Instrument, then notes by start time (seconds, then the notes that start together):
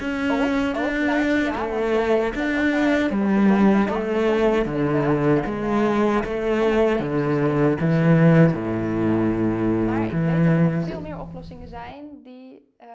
cello
0.00 C#4
0.75 D4
1.55 A3
2.34 D4
3.10 G3
3.88 A3
4.65 D3
5.45 G#3
6.23 A3
6.99 D3
7.80 E3
8.53 A2
10.12 E3